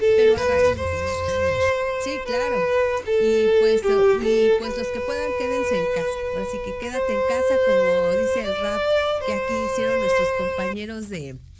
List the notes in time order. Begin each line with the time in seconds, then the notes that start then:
0.00 A4
0.37 B4
0.76 C5
2.25 B4
3.05 A4
3.83 G4
4.23 A4
4.62 B4
6.92 C5
8.43 D5
9.20 C5